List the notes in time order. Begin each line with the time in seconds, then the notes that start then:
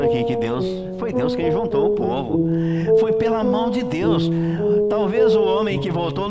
0.00 A#3
0.56 F#3
1.12 B3
1.42 A#3
1.70 G#3
1.99 F#3
2.29 E3
2.85 A3
3.41 B3
4.01 E3
4.57 G#3
5.14 A3
5.70 C#3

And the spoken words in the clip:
aqui que Deus, foi Deus quem juntou o povo. Foi pela mão de Deus. Talvez o homem que voltou